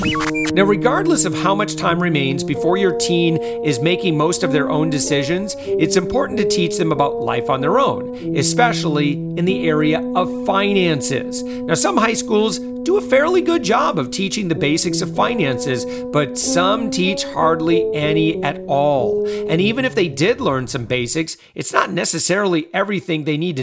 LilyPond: \new Staff \with { instrumentName = "tuba" } { \time 4/4 \tempo 4 = 95 dis2. f4 | ais2. c'4 | cis'4 g4 gis4 ais4 | b4 e2 b4~ |
b1~ | b2. fis8 e8 | b2 c'4 cis'8 b8 | a8 gis8 fis4 gis4 cis4 | }